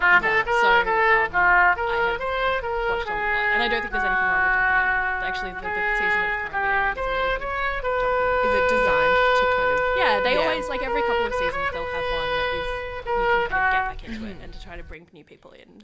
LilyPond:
\new Staff \with { instrumentName = "oboe" } { \time 4/4 \tempo 4 = 138 f'8 a'8 ais'4 a'4 f'4 | ais'4 c''4 ais'4 gis'4~ | gis'4 fis'2.~ | fis'4 gis'2 g'4 |
c''4 cis''4 b'2~ | b'1~ | b'4 ais'4 b'8 cis''8 b'4~ | b'2 ais'4 fis'4 | }